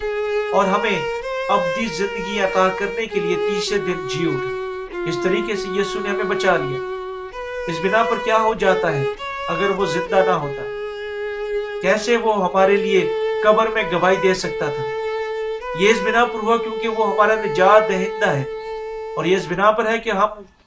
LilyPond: \new Staff \with { instrumentName = "violin" } { \time 4/4 \tempo 4 = 98 gis'4 ais'4 c''4 ais'4~ | ais'4 gis'4 fis'2 | f'4 fis'2. | b'2 a'8 gis'8 cis''4 |
b'8 a'8 gis'2.~ | gis'8 a'2 b'4 a'8~ | a'4. b'4 a'4.~ | a'1 | }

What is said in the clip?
اور ہمیں ابدی زندگی عطا کرنے کے لیے تیسرے دن جی اٹھا۔ اس طریقے سے یسو نے ہمیں بچا لیا۔ اس بنا پر کیا ہو جاتا ہے اگر وہ زندہ نہ ہوتا؟ کیسے وہ ہمارے لیے قبر میں گواہی دے سکتا تھا؟ یہ اس بنا پر ہوا کیونکہ وہ ہمارا نجات دہندہ ہے اور یہ اس بنا پر ہے کہ ہم